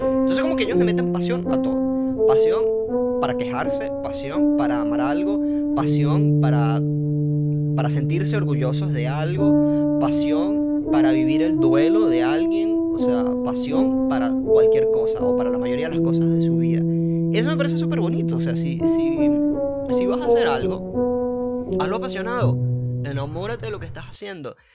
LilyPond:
\new Staff \with { instrumentName = "tuba" } { \time 4/4 \tempo 4 = 83 c'4 f4 c'4 a4 | b4 cis'4 d'2 | d1~ | d4 d'2 dis'4 |
e'2 b4 c'4 | a4 b4 e2~ | e2 e'8 d'8 cis'8 b8 | ais8 fis8 b4 fis4 b,4 | }